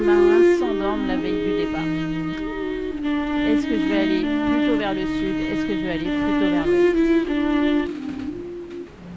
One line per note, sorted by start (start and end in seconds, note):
0.00 0.59 F4
0.59 3.02 D#4
3.02 3.62 D4
3.62 4.22 D#4
4.22 4.83 D4
4.84 6.04 D#4
6.04 6.64 D4
6.64 6.94 F4
6.94 7.25 E4
7.27 7.87 D4